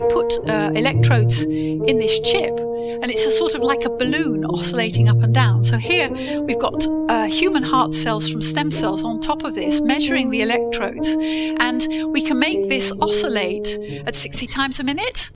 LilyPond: \new Staff \with { instrumentName = "tuba" } { \time 4/4 \tempo 4 = 134 ais4 dis4 ais,4 dis4 | a4 ais2 a4 | ais4 dis4 f4 ais,4~ | ais,4 ais8 c'8 d'8 ais8 dis'4~ |
dis'4 dis2~ dis8 dis'8~ | dis'4. d'4 c'4 ais8~ | ais8 dis'2.~ dis'8 | g4 gis2 cis4 | }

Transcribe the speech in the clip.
put uh, electrodes in this chip and it's a sort of like a balloon oscillating up and down. So here we've got uh, human heart cells from stem cells on top of this, measuring the electrodes. And we can make this oscillate at 60 times a minute,